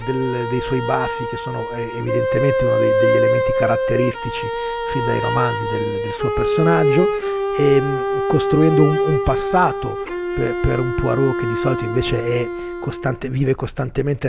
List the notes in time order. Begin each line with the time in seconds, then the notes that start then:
0.00 A#4
2.06 C5
4.13 A#4
6.18 G#4
7.22 G4
10.08 F4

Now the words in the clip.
del, dei suoi baffi, che sono eh, evidentemente uno dei, degli elementi caratteristici fin dai romanzi del, del suo personaggio, e, costruendo un, un passato per, per, un Poirot che di solito invece costante, vive costantemente